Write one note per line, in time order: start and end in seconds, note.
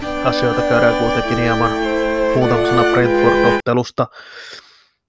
0.00 1.21 B3
0.00 1.20 D4
0.00 1.81 D5
0.00 2.41 G5
1.21 3.00 A3
1.21 2.42 E4
1.83 2.41 C5
2.41 3.60 F4
2.41 3.01 D5
2.41 3.01 F#5
3.00 3.60 G#3
3.00 3.60 B4
3.00 3.60 G5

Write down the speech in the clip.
asioita käydään kuitenkin hieman muutama sana Brentford-ottelusta.